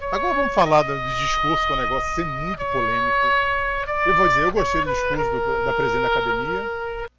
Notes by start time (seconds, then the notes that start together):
0.00 C#5
0.64 D#5
2.57 C#5
3.86 D5
4.55 C#5
4.85 B4
5.17 A#4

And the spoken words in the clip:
Agora vamos falar do discurso, que é um negócio ser muito polêmico. Eu vou dizer, eu gostei do discurso do, da presidente da academia